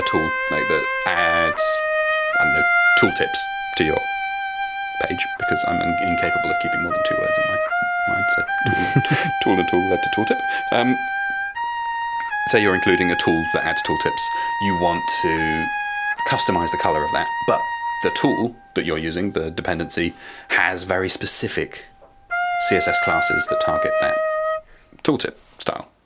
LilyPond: \new Staff \with { instrumentName = "trumpet" } { \time 4/4 \tempo 4 = 78 c''4. d''8 dis''4 f''4 | g''2. f''4~ | f''4 dis''4 f''4 g''4~ | g''2. ais''4 |
gis''2 ais''2 | gis''4 ais''2. | g''1~ | g''4 f''4. dis''4. | }